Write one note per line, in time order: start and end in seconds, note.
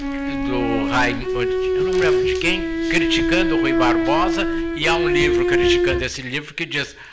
0.00 1.20 C#4
1.22 2.42 F#4
2.42 4.82 E4
4.82 6.02 F4